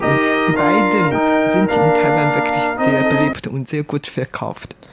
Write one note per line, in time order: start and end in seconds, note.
0.00 0.56 D#4
0.00 0.54 G4
0.00 3.02 A#4
0.00 0.56 D#5
0.56 1.12 D4
0.56 1.11 F4
0.56 1.11 F5
1.11 1.67 D#4
1.11 1.68 D#4
1.11 1.66 G5
1.68 2.78 A#3
1.68 2.76 D4
1.68 2.78 F5
2.76 3.33 C4
2.76 3.32 D#4
2.76 3.33 D#5
3.02 3.30 A4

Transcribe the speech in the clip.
Und die beiden sind in Taiwan wirklich sehr beliebt und sehr gut verkauft.